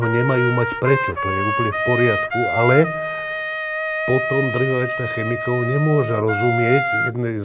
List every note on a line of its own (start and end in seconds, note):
0.01 0.84 A#4
0.84 1.12 C5
1.15 1.71 C#5
1.71 2.28 D#5
2.30 2.83 F5
2.83 6.26 D#5
6.27 7.13 F5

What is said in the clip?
ho nemajú mať prečo. To je úplne v poriadku, ale potom drvivečná chemikov nemôže rozumieť jednej